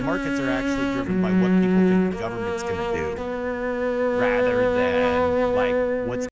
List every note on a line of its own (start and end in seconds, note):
0.00 1.05 C#4
1.07 2.11 F#3
2.11 3.16 A#3
3.16 6.29 B3